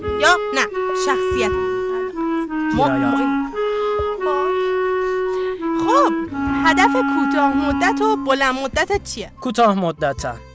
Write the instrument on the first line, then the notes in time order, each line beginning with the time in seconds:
clarinet
0.00 G#4
0.71 F#4
2.12 E4
2.46 D#4
2.78 C#4
3.52 G#4
4.17 F#4
5.57 E4
6.29 C#4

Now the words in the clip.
یا نه شخصیت مورد علاقت. ما. ما اینو وای. خب هدف کوتاه مدت و بلند مدت چیه؟ کوتاه مدتا